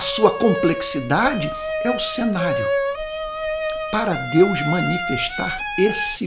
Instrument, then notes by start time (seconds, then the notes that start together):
violin
0.00 C#5
1.21 D#5
2.37 C#5
2.94 D#5
4.12 F5
5.29 F#5
5.58 G#5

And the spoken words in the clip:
sua complexidade, é o cenário. Para Deus manifestar esse